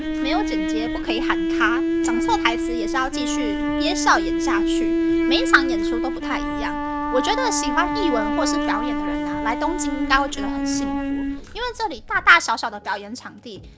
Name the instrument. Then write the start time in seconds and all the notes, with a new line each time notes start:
viola
0.00 D#4
1.05 E4
3.11 D4
4.14 E4
6.20 D4
10.34 C#4